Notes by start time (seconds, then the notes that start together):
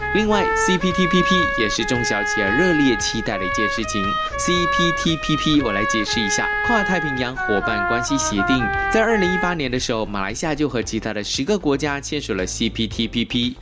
0.00 G#4
0.30 A4
0.80 C#5
1.78 G#4
3.30 C#5
3.81 D#5
4.31 C#5
5.06 D#5
5.58 C#5
6.06 G#4
7.36 F#4
7.60 F4
8.07 D#4
8.36 F4
8.57 G4
9.08 G#4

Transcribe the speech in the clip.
另外，CPTPP 也是中小企业热烈期待的一件事情。CPTPP 我来解释一下，跨太平洋伙伴关系协定，在二零一八年的时候，马来西亚就和其他的十个国家签署了 CPTPP。